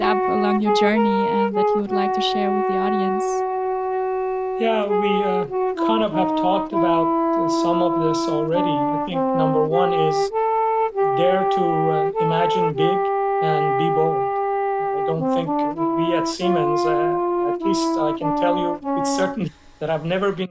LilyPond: \new Staff \with { instrumentName = "saxophone" } { \time 4/4 \tempo 4 = 99 fis'4 gis'8 ais'4 gis'8 fis'4~ | fis'1 | gis'4 fis'8 e'8 dis'4 e'4~ | e'2 d'4 c'4 |
g'4 a'4 g'2 | a'4 g'2.~ | g'4 c'8 d'8 e'4 f'4~ | f'4 e'4 d'4 cis'4 | }